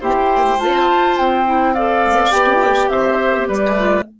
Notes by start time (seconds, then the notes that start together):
0.00 E4 G4 C5 G5
0.59 F4 A5
1.17 C4 G5
1.45 E4
1.74 A4 D5 F5
2.30 B3 G4 G5
2.89 C4 C5 E5
3.48 G3 B4 D5
3.78 F4